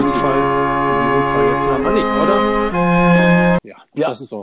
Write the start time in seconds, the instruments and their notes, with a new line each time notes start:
0.00 cello C#3, trombone F4, violin G#4, oboe C#5
1.82 cello G#3, trombone C4, oboe D#5
2.71 cello F3, trombone F4, violin C5, oboe G#5
3.16 trombone D#4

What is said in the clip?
In diesem Fall, in diesem Fall jetzt ja mal nicht. Aber da, ja, ja das, ist doch.